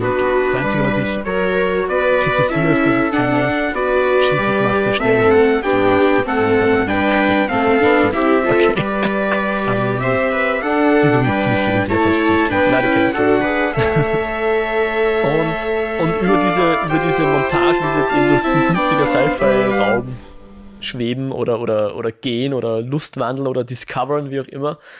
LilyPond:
<<
  \new Staff \with { instrumentName = "trumpet" } { \time 4/4 \tempo 4 = 96 b'2 cis''4 d''4 | e''4 fis''4 d''2 | e''8 fis''8 g''4 fis''4 g''4 | f''4 e''4 d''2 |
e''4 fis''4 g''4 a''4 | g''4 fis''4 e''2~ | e''2 f''4 g''4 | a''2 g''8 f''8 e''8 f''8 | }
  \new Staff \with { instrumentName = "viola" } { \time 4/4 fis'4 b'4 ais'4 b'4 | a'2 b'2 | a'4 g'4 a'4 b'4 | a'4 g'8 a'8 b'2 |
c''8 b'8 a'4 b'4 cis''4 | b'4 a'8 b'8 cis''2~ | cis''2 d''4 c''4~ | c''4 f''8 e''8 d''8 c''8 b'4 | }
  \new Staff \with { instrumentName = "viola" } { \time 4/4 d'2 fis'2 | e'4 d'4 fis'4 g'4 | c'4 d'4 c'4 d'4 | c'8 d'8 e'8 f'8 g'2~ |
g'4 d'2 e'4 | d'8 e'8 fis'8 gis'8 a'2~ | a'2. g'4 | f'8 g'8 f'8 e'8 d'4 g'4 | }
  \new Staff \with { instrumentName = "bassoon" } { \time 4/4 b4 g4 fis4 b4 | cis'4 d'4 b4 g4 | a4 b4 a4 g4 | a8 b8 c'4 g2 |
c'4 d'4 g4 a4 | b8 cis'8 d'4 a2~ | a2 d'8 e'8 f'8 e'8 | f'8 e'8 d'8 c'8 b4 g4 | }
>>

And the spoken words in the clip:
Und das Einzige, was ich kritisiere, ist, dass es keine cheesy gemachte Schwerelos-Szene gibt wie in Barbarella. Das, das hätte noch gefehlt. Okay. Ähm, die ist übrigens ziemlich legendär, falls du sie nicht kennst. Nein, die kenne ich, glaube ich, nicht. und, und über diese, über diese Montage, wie sie jetzt eben durch diesen 50er Sci-Fi-Raum schweben oder, oder, oder gehen oder Lustwandeln oder discovern, wie auch immer,